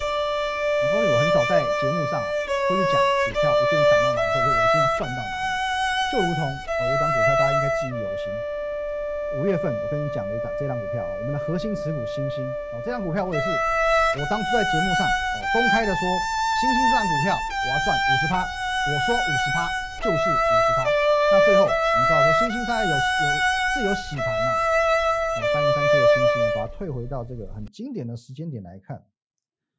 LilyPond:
\new Staff \with { instrumentName = "violin" } { \time 4/4 \tempo 4 = 72 d''2. cis''4 | d''4 e''4 fis''2 | e''4. d''2~ d''8~ | d''1 |
e''4 fis''4. g''8 a''4~ | a''4 g''4 fis''2 | e''4 d''4 e''4 fis''4~ | fis''4 e''4. d''4. | }